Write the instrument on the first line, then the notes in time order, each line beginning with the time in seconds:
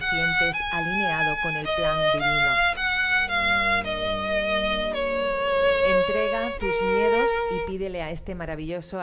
violin
0.00 F#5
0.53 G#5
1.65 D#5
2.19 F5
2.76 F#5
3.28 F5
3.84 D#5
4.93 C#5
6.60 A#4